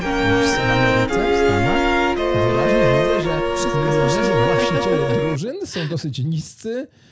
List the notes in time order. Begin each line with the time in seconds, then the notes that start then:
0.00 A#3 C#4 A#4 G5
0.56 C4 D#4
1.08 C#4 F4 G#4 F5
1.63 A#4
2.16 A3 C5 D#5
3.22 A#3 A#4 C#5